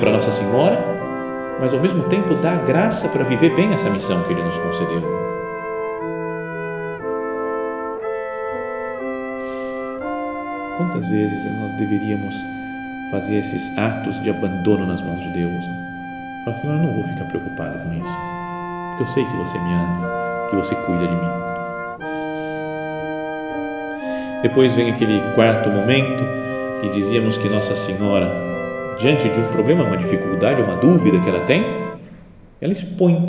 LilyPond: <<
  \new Staff \with { instrumentName = "trumpet" } { \time 4/4 \tempo 4 = 60 g'2 a'4 b'8 c''8 | d''4 c''4 b'4 a'4 | e''2 f''4 g''4~ | g''1~ |
g''2 a''2 | f''2 g''2 | gis''4 g''4 dis''4 d''4 | e''4 f''8 e''8 d''4 c''4 | }
  \new Staff \with { instrumentName = "horn" } { \time 4/4 d'4 e'4 fis'4 g'4 | b'4. a'4 gis'8 e'4 | c''2~ c''8 b'8 c''4~ | c''1~ |
c''1 | d''2 ais'2 | dis''4 d''4. c''8 b'4 | c''2 b'4 a'4 | }
  \new Staff \with { instrumentName = "trombone" } { \time 4/4 b4 c'2 d'8 e'8 | f'4 e'2 c'4 | a'4 g'4 f'4 e'4~ | e'1~ |
e'2 f'2~ | f'2 dis'2~ | dis'8 f'8 g'2.~ | g'4 a'4 g'8 f'8 e'4 | }
  \new Staff \with { instrumentName = "tuba" } { \time 4/4 g4 c'8 b8 a4 g4~ | g8 gis8 a4 e4 a4~ | a8 b8 c'4 d'4 c'4~ | c'1~ |
c'2 f2 | ais2 dis4 dis'8 d'8 | c'4 b4 c'4 g4 | c'8 b8 a8 f8 g4 a4 | }
>>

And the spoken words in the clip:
para Nossa Senhora, mas ao mesmo tempo dá a graça para viver bem essa missão que Ele nos concedeu. Quantas vezes nós deveríamos fazer esses atos de abandono nas mãos de Deus? Falar, Senhor, eu não vou ficar preocupado com isso, porque eu sei que você me ama, que você cuida de mim. Depois vem aquele quarto momento e dizíamos que Nossa Senhora, diante de um problema, uma dificuldade, uma dúvida que ela tem, ela expõe